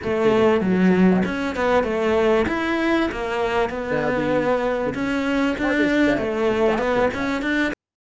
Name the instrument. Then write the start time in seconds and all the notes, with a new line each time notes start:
cello
0.03 A3
0.60 F#3
1.25 C#4
1.55 B3
1.83 A3
2.47 E4
3.11 A#3
3.69 B3
4.94 C#4
5.58 D4
6.17 A3
6.78 B3
7.14 C#4
7.42 D4